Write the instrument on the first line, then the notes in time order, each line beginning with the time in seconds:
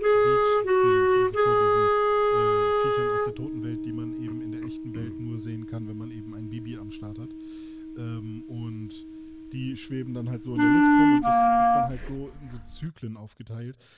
clarinet
0.00 G#4
0.64 F#4
1.33 G#4
3.31 D#4
10.55 D4
11.21 A#3